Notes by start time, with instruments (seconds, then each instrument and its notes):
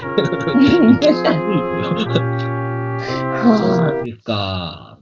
0.00 tuba C#3, trombone C#4, horn F4, trumpet A#4
0.51 tuba D#3
1.00 tuba F3, trombone C4, trumpet G#4
2.04 tuba A#2, trombone C#4, trumpet G4
3.05 tuba C3, trombone C4, horn E4
3.58 trombone A#3